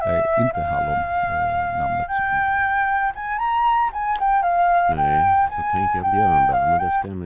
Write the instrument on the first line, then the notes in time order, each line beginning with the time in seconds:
flute
0.00 E5
0.52 F5
2.08 G5
3.15 G#5
3.38 A#5
3.92 G#5
4.19 G5
4.42 F5
4.96 G5
5.49 G#5
6.02 G5
6.52 F5
6.78 G5